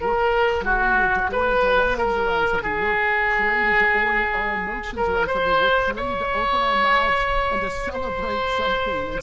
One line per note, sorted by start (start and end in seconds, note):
0.00 0.64 A#4
0.64 1.30 F#4
1.32 1.97 B4
1.97 2.62 A#4
2.62 4.93 G#4
4.96 5.27 A#4
5.27 5.93 C5
5.96 7.93 C#5
7.93 9.21 C5